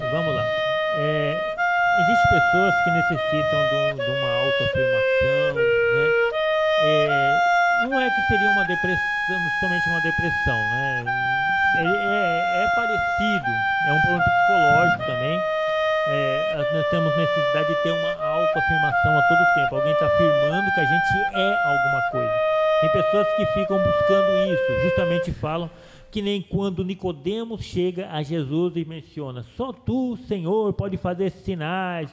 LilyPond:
\new Staff \with { instrumentName = "clarinet" } { \time 4/4 \tempo 4 = 76 dis''2 f''2 | dis''4 cis''4 c''4 ais'4 | dis''4 f''4 g''4 gis''4~ | gis''2 g''4 f''4~ |
f''4 g''4 f''4 dis''4~ | dis''4 d''2 dis''8 g''8 | f''4 d''4 g''4 f''4 | dis''2 d''4 c''4 | }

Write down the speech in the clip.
Vamos lá. É, Existem pessoas que necessitam de, um- de uma autoafirmação, né? É, não é que seria uma depressão, somente uma depressão, né? Ele é, é parecido, é um problema psicológico também. É, nós temos necessidade de ter uma autoafirmação a todo tempo. Alguém está afirmando que a gente é alguma coisa. Tem pessoas que ficam buscando isso, justamente falam que nem quando Nicodemos chega a Jesus e menciona: "Só tu, Senhor, pode fazer sinais",